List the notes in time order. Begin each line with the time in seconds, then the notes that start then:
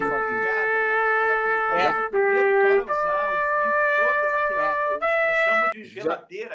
0.00 A4
2.12 G4
2.88 D5
5.01 E5